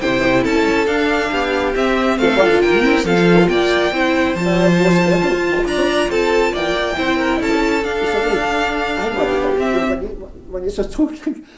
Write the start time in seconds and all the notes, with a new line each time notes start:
0.00 C3 E4 C5 G5
0.42 C#4 A4 A5
0.86 D4 F5
1.31 B3 G4
1.74 C4 E5
2.17 A3 A4 F5
2.40 D4 F4
2.61 A#3 A#4 G5
2.82 C4 E4
3.04 F3 F4 A4 F5
3.48 A#3 D5 G5
3.91 C4 E4 C5
4.35 F3 F4 A5
5.24 F4
5.65 D4 D5 A#5
6.09 C4 A4 A5
6.52 A#3 D5 G5
6.95 C4 E4 C5
7.17 A#4
7.40 C#4 A4 A5
7.82 D4 F5
9.13 B3 G4
9.56 C4 E5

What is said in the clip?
gesagt, ja, ich da. Der war riesenstolz, äh, was er da gemacht hat und, und also ich sage eigenartig, also wenn ich, wenn ich so zurückdenke,